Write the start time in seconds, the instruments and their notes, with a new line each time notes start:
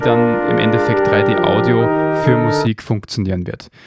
0.00 tuba A#3, trombone D4, horn F4, trumpet A#4
0.46 tuba G#3
0.90 tuba G3, horn G4
1.34 tuba F3
1.79 tuba D#3, trombone D#4
2.22 tuba D3, horn A4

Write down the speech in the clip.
dann im Endeffekt 3D-Audio für Musik funktionieren wird.